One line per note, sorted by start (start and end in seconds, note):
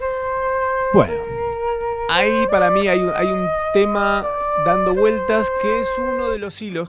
0.00 1.06 C5
1.07 2.13 A#4
2.14 2.48 C5
2.48 2.83 D5
2.85 4.22 D#5
4.22 4.93 D5
4.95 6.37 C5